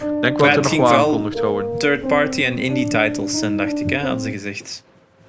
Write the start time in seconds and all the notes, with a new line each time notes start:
0.00 D4
0.65 D#4
1.34 A#3
2.02 C4
2.68 D4
3.33 D#4
3.65 D4
4.02 C4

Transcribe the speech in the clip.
denk wel dat er nog wel aangekondigd gaat worden. Third party en indie titles zijn, dacht ik, hè, hadden ze gezegd.